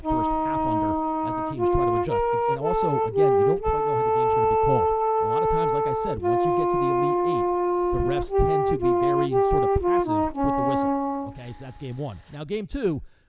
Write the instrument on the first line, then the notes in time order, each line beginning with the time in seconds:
saxophone
0.00 D#4
1.55 F4
2.06 A#4
2.59 A4
3.10 G4
3.59 A4
6.17 F4
8.27 G4
8.77 F4
9.28 G4
9.79 F4
10.04 D#4
10.30 C#4